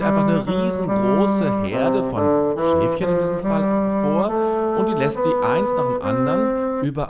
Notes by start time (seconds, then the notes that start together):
0.00 G3
0.46 F#3
0.86 G3
1.70 C3
2.14 D3
2.55 E3
3.00 F3
3.42 G3
4.27 A3
5.14 B3
6.02 C4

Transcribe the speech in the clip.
du dir einfach eine riesengroße Herde von Schäfchen in diesem Fall vor und die lässt die eins nach dem anderen über